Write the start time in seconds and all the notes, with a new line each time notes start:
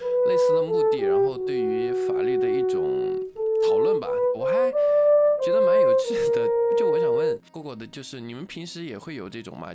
0.00 B4
0.67 A4
0.97 G4
1.31 F#4
3.35 A4
4.03 B4
4.39 C5
4.72 D5
5.38 C5
6.04 A#4